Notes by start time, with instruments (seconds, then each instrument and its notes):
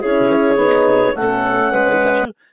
0.00 bassoon C#4, horn E4, clarinet G#4 C#5
0.56 bassoon B3, horn D#4
1.15 bassoon A3, horn C#4, clarinet A4 F#5
1.71 bassoon G#3, clarinet B4